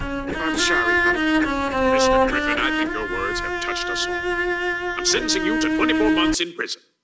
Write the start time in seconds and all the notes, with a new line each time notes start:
0.00 C#4
0.33 D#4
0.58 F4
1.15 D#4
1.44 C#4
1.72 C4
2.30 D4
2.60 D#4
2.86 F4
5.18 D#4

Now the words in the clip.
I'm sorry, honey. Mr. Griffin, I think your words have touched us all. I'm sentencing you to 24 months in prison.